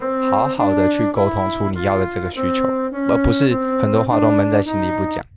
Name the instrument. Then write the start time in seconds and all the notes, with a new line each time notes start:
bassoon
0.00 C4
0.57 D4
1.15 E4
1.74 F4
2.35 C4
2.91 C#4
3.50 C4
4.09 D4
4.65 D#4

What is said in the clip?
好好的去沟通出你要的这个需求，而不是很多话都闷在心里不讲。